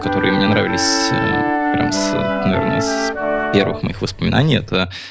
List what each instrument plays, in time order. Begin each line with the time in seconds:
0.00 bassoon B3, clarinet D4, oboe G4, flute G5
0.63 bassoon C#4, clarinet E4, oboe A4
1.27 bassoon D4, flute F#5
1.59 clarinet D4
1.89 bassoon G3, oboe B4, flute E5
2.25 clarinet C#4
2.38 clarinet B3
2.51 bassoon A3, clarinet C#4, oboe A4
2.86 oboe G4
3.13 bassoon D3, clarinet A3, oboe F#4, flute D5